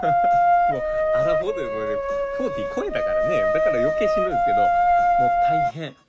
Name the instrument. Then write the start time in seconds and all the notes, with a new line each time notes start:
flute
0.00 F5
0.71 D#5
1.44 C#5
2.87 D#5
4.28 F5